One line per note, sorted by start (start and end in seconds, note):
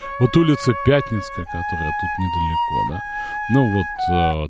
0.00 1.45 C#5
1.45 2.17 G#5
2.17 2.89 A#5
2.91 3.96 G#5
3.96 4.32 F#5